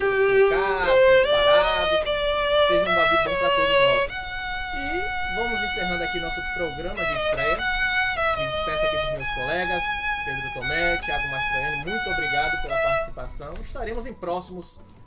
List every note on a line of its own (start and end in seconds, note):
0.00 0.80 G4
0.84 1.24 C5
1.24 1.62 D5
1.62 2.03 D#5
2.05 2.86 D5
2.86 3.26 E5
3.26 4.08 C#5
4.09 6.94 F#5
6.96 7.14 E5
7.14 7.34 D#5
7.37 7.57 E5
7.58 8.16 F#5
8.16 8.35 E5
8.35 9.17 D#5
9.19 10.60 G#5
10.60 11.01 F#5
11.01 11.83 G#5
11.86 12.68 F#5
12.69 13.10 E5